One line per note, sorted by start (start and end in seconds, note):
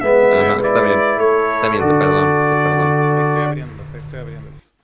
0.00 1.16 G#3
0.00 0.61 B3
0.00 1.21 B4
0.00 0.59 E5
0.61 1.78 E4
0.61 1.19 D5
1.16 1.76 A3
1.16 3.58 A4
1.16 1.78 C#5
1.78 3.60 D3
1.78 3.56 F#4
1.78 3.58 D5